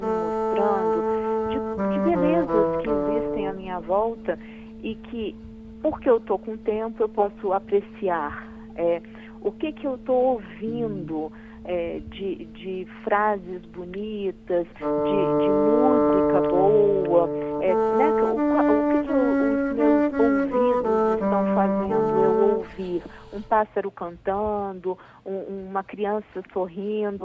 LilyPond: \new Staff \with { instrumentName = "bassoon" } { \time 4/4 \tempo 4 = 85 a2~ a8 g8 f8 e8 | d4 a2.~ | a1~ | a1~ |
a1~ | a4 d2.~ | d4 a4 d'4 cis'4 | d'8 cis'8 b8 a8 g4 a4 | }